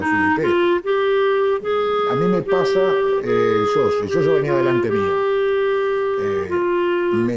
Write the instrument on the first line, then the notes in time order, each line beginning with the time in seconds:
clarinet
0.00 D#4
0.40 F4
0.83 G4
1.61 G#4
2.45 G4
3.23 G#4
4.07 G4
4.45 F4
4.87 G4
6.48 F4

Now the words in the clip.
ayudo a IPF. A mí me pasa eh, el Yoyo. El Yoyo venía delante mío. Eh, me